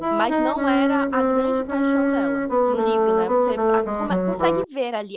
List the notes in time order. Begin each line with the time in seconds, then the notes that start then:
0.00 E4
0.29 D#4
0.55 C#4
1.10 C4
1.67 C#4
2.49 B3
2.76 A3
3.26 B3
3.56 A3
3.85 G#3
4.09 F#3
4.38 E3